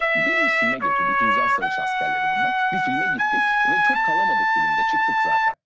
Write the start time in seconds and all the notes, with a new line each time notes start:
0.00 E5
0.80 C#5
1.60 F#5
3.18 G#5
3.94 A5